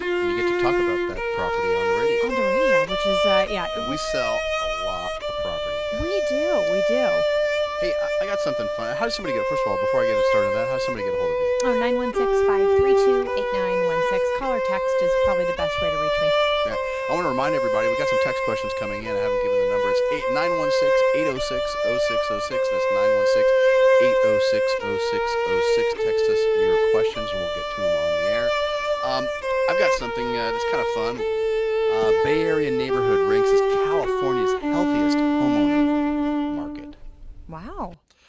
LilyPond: \new Staff \with { instrumentName = "violin" } { \time 4/4 \tempo 4 = 52 f'4 ais'4 c''8 d''8 dis''4~ | dis''8 d''2.~ d''8 | c''4. b'4 g'4 b'8~ | b'8 c''4 d''4 c''4.~ |
c''8 b'4 c''4 d''4 c''8~ | c''4. ais'4 a'4 d''8~ | d''4. c''8 ais'4 a'4~ | a'8 g'4 fis'8 d'2 | }